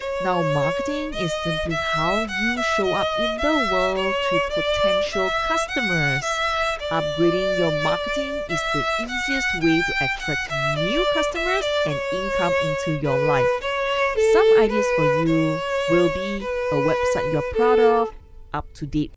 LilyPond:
\new Staff \with { instrumentName = "violin" } { \time 4/4 \tempo 4 = 106 cis''2 dis''4 e''4 | fis''8 e''8 dis''4 e''4 cis''4 | d''4 e''4 fis''4 e''4 | d''2. e''4 |
fis''4 g''4 fis''8 e''8 d''4 | e''8 d''8 cis''2 b'4 | cis''4 a'4 b'4 cis''4~ | cis''4 b'2 a'4 | }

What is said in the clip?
Now, marketing is simply how you show up in the world to potential customers. Upgrading your marketing is the easiest way to attract new customers and income into your life. Some ideas for you will be a website you're proud of, up to date